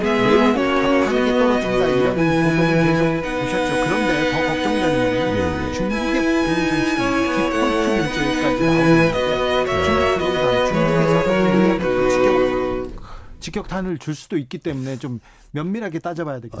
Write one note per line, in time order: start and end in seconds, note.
0.00 0.56 G#3
0.00 0.53 B3
0.00 0.54 G#4
0.00 0.56 E5
0.53 1.08 A#3
0.53 1.07 C#4
0.53 1.62 F#4
0.53 1.10 C#5
1.08 1.61 B3
1.08 2.16 D#5
1.61 2.15 B2
1.61 2.14 F#4
1.61 6.99 B4
2.15 3.22 E3
2.15 3.22 E4
2.15 3.22 G#5
3.22 5.91 B3
3.22 5.90 D#4
3.22 5.89 F#5
5.89 6.44 E4
5.89 8.06 E4
5.89 7.50 G#5
6.47 6.97 D#4
6.97 7.24 C#4
6.97 8.06 C#5
7.25 7.51 B3
7.50 8.04 A3
7.50 8.57 F#5
8.04 8.58 B3
8.04 8.58 D#4
8.04 9.64 B4
8.58 9.13 E3
8.58 9.11 E4
8.58 9.12 G#5
9.12 9.66 B3
9.12 10.74 F#4
9.12 9.66 D#5
9.64 10.19 A#3
9.64 10.18 C#5
9.64 10.19 E5
10.19 10.71 B3
10.19 11.26 B4
10.19 10.72 D#5
10.71 11.24 E3
10.71 11.28 G#4
10.71 11.78 C#5
11.25 11.79 F#3
11.25 11.53 F#4
11.25 11.80 A#4
11.53 11.80 E4
11.78 12.88 B2
11.78 12.88 D#4
11.78 12.89 F#4
11.78 12.85 B4